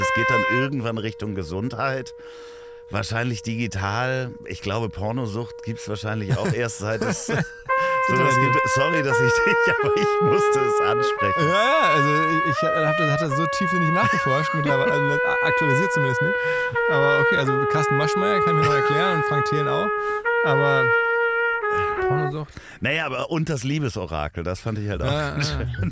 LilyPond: \new Staff \with { instrumentName = "trumpet" } { \time 4/4 \tempo 4 = 86 c''4 ais'2.~ | ais'1~ | ais'2. c''4~ | c''4 ais'4 gis'2 |
cis''2 dis''4 cis''4~ | cis''4 b'2. | ais'4 gis'2.~ | gis'4 ais'2 gis'8 fis'8 | }